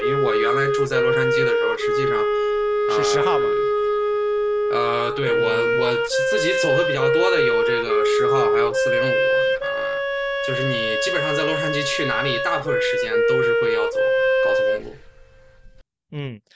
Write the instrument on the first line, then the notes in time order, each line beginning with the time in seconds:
clarinet
0.00 G#4
0.90 A#4
1.78 G#4
5.22 A#4
6.10 C5
6.98 A#4
7.85 G#4
8.71 C5
9.60 C#5
12.64 B4
13.09 A#4
13.92 C5